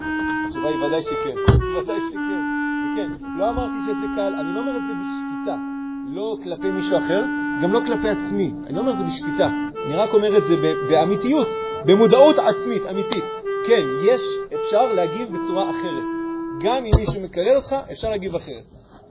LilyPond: \new Staff \with { instrumentName = "clarinet" } { \time 4/4 \tempo 4 = 114 dis'4 e'4 a'8 g'8 fis'8 e'8 | d'2 cis'2~ | cis'1~ | cis'8 d'2.~ d'8~ |
d'8 c'4 d'4 a'4 g'8~ | g'4. a'4 g'4.~ | g'8 a'4 g'2 a'8~ | a'4 e'2. | }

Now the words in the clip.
התשובה היא ודאי שכן, ודאי שכן, זה כן. לא אמרתי שזה קל, אני לא אומר את זה בשפיטה, לא כלפי מישהו אחר, גם לא כלפי עצמי. אני לא אומר את זה בשפיטה, אני רק אומר את זה באמיתיות, במודעות עצמית, אמיתית. כן, יש, אפשר להגיב בצורה אחרת. גם אם מישהו מקלל אותך, אפשר להגיב אחרת.